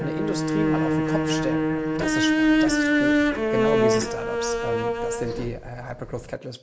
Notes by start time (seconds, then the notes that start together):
0.00 D#3
2.02 D#4
2.68 D4
3.35 A3
4.03 A#3